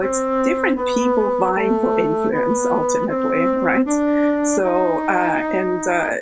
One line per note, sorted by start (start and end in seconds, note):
0.01 0.76 C4
0.76 1.52 B3
1.55 2.31 A3
2.32 3.08 B3
3.08 3.85 C4
3.85 4.62 D4
4.62 6.13 D#4